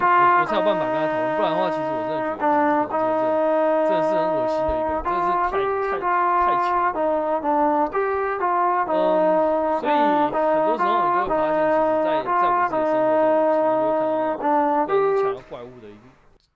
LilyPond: \new Staff \with { instrumentName = "trombone" } { \time 4/4 \tempo 4 = 125 f'4 dis'2.~ | dis'4 d'4 dis'2~ | dis'2~ dis'8 f'4 g'8~ | g'8 f'2 dis'4 d'8~ |
d'8 g'4 f'4 dis'4.~ | dis'8 d'4 dis'4 f'4 dis'8~ | dis'4. f'4 dis'4.~ | dis'2 d'4 g'4 | }